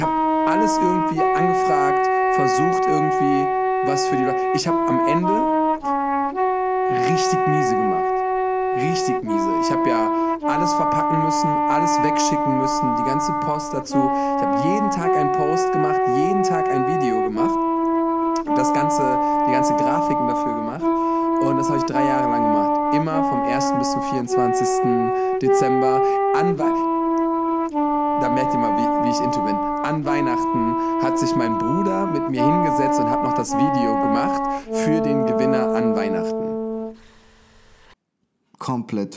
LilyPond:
\new Staff \with { instrumentName = "saxophone" } { \time 4/4 \tempo 4 = 52 dis'4 fis'2. | e'8 dis'8 cis'8 fis'2~ fis'8 | e'4 d'2. | cis'4 fis'2 e'4 |
d'2 e'4 d'4 | cis'4 fis'4 g'4 e'4 | d'2 e'2 | d'4 cis'4 a2 | }